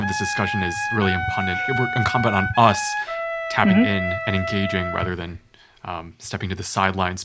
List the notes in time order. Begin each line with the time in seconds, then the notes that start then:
0.00 G#5
1.00 F#5
2.53 G#5
3.07 E5